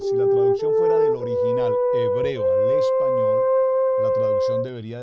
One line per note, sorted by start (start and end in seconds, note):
0.00 0.58 G4
0.58 1.17 A4
1.19 2.35 B4
2.35 4.68 C5